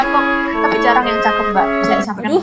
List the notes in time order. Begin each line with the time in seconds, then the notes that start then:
0.00 C#4 E4 G#4 C#5
0.51 A3 C#5
1.01 G#3 G#4 C5 D#5
1.53 C#4 C#5 E5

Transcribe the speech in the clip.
cakep, tapi jarang yang cakep mbak, bisa disampaikan aduh.